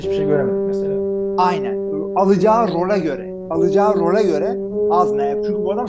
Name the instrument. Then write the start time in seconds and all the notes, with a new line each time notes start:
tuba
0.01 G3
2.35 F#3
3.53 G3
4.70 G#3